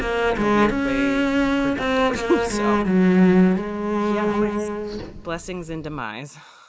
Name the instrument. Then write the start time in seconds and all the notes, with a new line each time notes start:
cello
0.00 A#3
0.37 G#3
0.69 C#4
1.78 C4
2.14 A#3
2.51 G#3
2.85 F#3
3.56 G#3